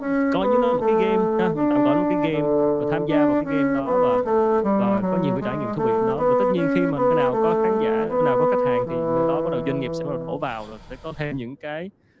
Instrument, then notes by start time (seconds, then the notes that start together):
bassoon
0.00 C#4
0.41 B3
0.79 A3
1.54 D4
2.30 D3
3.07 D4
3.44 C#4
3.85 B3
4.24 A3
4.62 G3
5.01 F#3
5.39 G#3
5.77 A3
6.16 B3
6.54 C#4
6.96 B3
7.31 A3
8.08 B3
8.85 E3